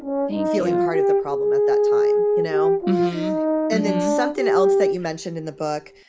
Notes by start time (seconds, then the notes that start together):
0.00 C#4
0.29 D#4
0.60 F4
0.91 G4
1.26 G#4
2.49 G4
2.82 F4
3.12 D#4
3.74 D4
4.35 G4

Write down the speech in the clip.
Thank feeling you. part of the problem at that time, you know. hmm And then Mhm. something else that you mentioned in the book.